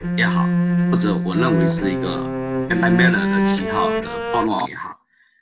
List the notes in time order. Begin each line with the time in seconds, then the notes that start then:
0.02 F3
1.33 E3
1.81 C3
2.68 F3
3.13 G3
3.59 A3
4.03 A#3